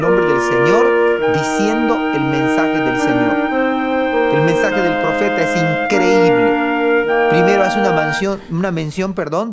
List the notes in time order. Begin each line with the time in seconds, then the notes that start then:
0.00 A#3 F4 A#4 D5
1.17 D#3 D#4 G5
2.36 D#4
2.96 D4
3.49 C4 C5
4.11 A#3
4.68 G#3 F5
5.89 A#3 D4 A#4
7.03 D#3 A#3 G5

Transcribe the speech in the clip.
nombre del Señor diciendo el mensaje del Señor. El mensaje del profeta es increíble. Primero hace una mención, una mención perdón,